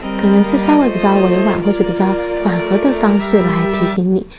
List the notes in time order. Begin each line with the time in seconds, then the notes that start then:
0.00 G3 C4 A#4 D#5
0.43 A#3
0.79 A3 F4 C5
1.58 A#3 A#4 D5
2.38 A3
3.17 G3 G4 E5